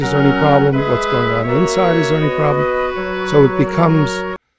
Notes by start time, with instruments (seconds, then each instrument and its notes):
0.00 bassoon F#3, clarinet C#4, oboe A#4, flute F#5
0.71 bassoon G#3, clarinet G#4, oboe B4, flute E5
1.42 bassoon A#3, clarinet F#4, oboe C#5
2.18 bassoon B3, flute D#5
2.57 oboe B4
2.95 bassoon F#3, flute C#5
3.65 oboe A#4